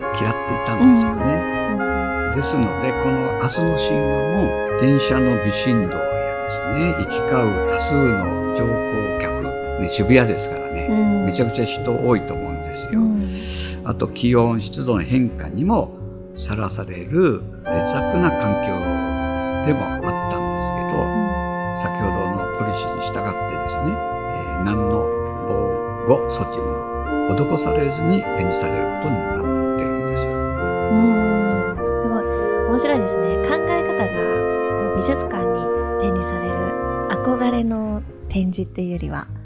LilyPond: <<
  \new Staff \with { instrumentName = "trumpet" } { \time 4/4 \tempo 4 = 51 cis''4 dis''8 f''8 fis''4 gis''4 | dis''4 f''4 fis''8 f''8 dis''4 | f''2. fis''4~ | fis''2. g''4~ |
g''4 a''2 f''4~ | f''4 d''2 f''4~ | f''4 e''4 f''4 d''4 | dis''2 d''2 | }
  \new Staff \with { instrumentName = "horn" } { \time 4/4 gis'2 ais'4 c''4~ | c''4 cis''4 ais'4 gis'4~ | gis'2. ais'4~ | ais'2. d''4 |
c''1~ | c''4 ais'2 a'4 | g'2 a'4 f'4 | g'4 f'2. | }
  \new Staff \with { instrumentName = "trombone" } { \time 4/4 f'4 dis'8 gis'8 cis'4 dis'4 | gis'2 cis'4 dis'4 | cis'1~ | cis'2. d'4 |
e'4 f'2.~ | f'1 | d'4 c'2 ais4~ | ais4 c'4 ais4 c'4 | }
  \new Staff \with { instrumentName = "tuba" } { \time 4/4 cis'4 c'4 ais4 gis4~ | gis4 cis'4 ais4 c'4 | cis'2 cis4 fis4~ | fis2. b4 |
c'4 f2 a4~ | a4 ais2 d'8 a8 | ais8 g8 c'8 c8 f4 ais8 gis8 | g4 a4 ais2 | }
>>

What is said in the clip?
嫌っていたんですよね、うん。ですのでこの「明日の神話」も電車の微振動やですね。行き交う多数の乗降客、ね、渋谷ですからね、うん。めちゃくちゃ人多いと思うんですよ、うん。あと気温湿度の変化にもさらされる劣悪な環境でもあったんですけど、うん。先ほどのポリシーに従ってですね、えー何の防護措置も施されずに展示されることになってるんです。うん。すごい。面白いですね。考え方がこう美術館に展示される憧れの展示っていうよりは